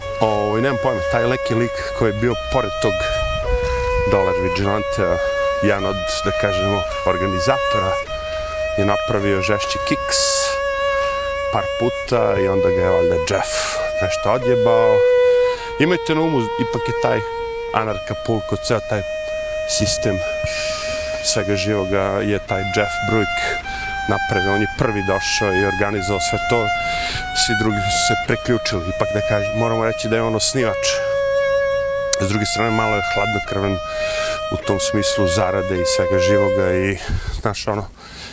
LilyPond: \new Staff \with { instrumentName = "violin" } { \time 4/4 \tempo 4 = 52 cis''2 dis''4 b'4 | cis''4 dis''4 cis''4 dis''4 | cis''2~ cis''8 b'4 dis''8~ | dis''8 b'4 ais'2 dis''8~ |
dis''2.~ dis''8 f''8~ | f''8 g''4 gis''4 f''4 fis''8 | f''8 dis''2 cis''4. | f''4 dis''4 cis''4 c''4 | }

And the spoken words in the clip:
ovaj, nemam pojma, taj neki lik koji je bio pored tog Dollar Vigilante, jedan od, da kažemo, organizatora, je napravio žešći kiks par puta i onda ga je valjda Jeff nešto odjebao. Imajte na umu, ipak je taj anarka pulko, ceo taj sistem svega živoga je taj Jeff Bruick napravio. On je prvi došao i organizovao sve to. Svi drugi su se preključili. Ipak da kažem, moramo reći da je on osnivač. S druge strane, malo je hladnokrvan u tom smislu zarade i svega živoga i, znaš, ono,